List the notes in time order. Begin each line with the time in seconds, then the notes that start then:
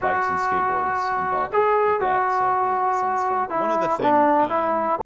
0.01 F#4
1.52 G#4
2.00 F#4
3.49 E4
4.02 D4
4.49 E4